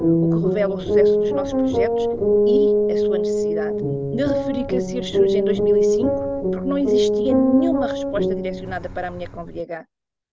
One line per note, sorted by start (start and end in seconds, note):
0.00 0.41 E3
0.41 0.85 F#3
0.88 1.30 G#3
1.30 1.51 C#4
1.51 1.73 C4
1.73 2.17 A#3
2.20 3.81 G#3
3.81 4.25 C#3
4.25 4.68 C#4
4.68 5.12 F#3
5.12 5.56 G3
5.57 6.00 G#3
6.02 6.42 C#4
6.42 6.84 F#3
6.84 7.27 G#3
7.28 7.71 C4
7.71 8.15 C#4
8.17 8.61 F#3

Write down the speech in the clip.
o que revela o sucesso dos nossos projetos e a sua necessidade. De referir que a CIR surge em 2005 porque não existia nenhuma resposta direcionada para a mulher com VIH.